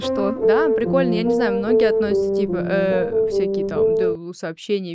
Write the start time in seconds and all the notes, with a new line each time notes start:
0.02 C4
0.40 A3
0.84 F3
1.24 A#3
1.66 A3
2.08 G3
2.48 F3
2.90 A#3
3.10 A3
3.30 G3
3.74 A3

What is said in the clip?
что. Да, прикольно. Я не знаю, многие относятся, типа, э, всякие там сообщения,